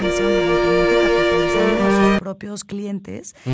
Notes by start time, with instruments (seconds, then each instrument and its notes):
0.00 cello A#3, viola F4, violin A#4 D5
1.52 cello A3
1.78 cello G3, viola G4
1.98 violin D#5